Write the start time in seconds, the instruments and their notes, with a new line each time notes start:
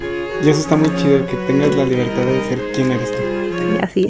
0.00 cello C#3, viola F4, violin G#4 C#5
0.30 cello D#3, viola F#4
0.62 cello F3, violin C#4, viola G#4
1.26 cello F#3, viola F#4, violin B4
1.91 cello G3, viola D#4, violin A#4 D#5
2.10 viola E4
2.25 viola D#4
2.54 cello G#3, violin G#4 C5
3.20 cello G3, viola F4
3.50 cello F3, violin C#5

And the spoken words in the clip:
Y eso está muy chido, que tengas la libertad de ser quien eres tú. Sí, así